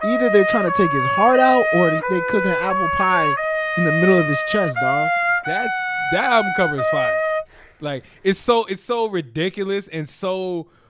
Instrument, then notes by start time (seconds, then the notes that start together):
trumpet
0.00 D#5
0.67 C#5
1.32 D#5
2.01 B4
2.68 C#5
3.36 D#5
4.75 F5
5.44 F#5
6.77 D#5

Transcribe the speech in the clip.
either they're trying to take his heart out or they, they cooking an apple pie in the middle of his chest, dog. That's that album cover is fire. Like it's so it's so ridiculous and so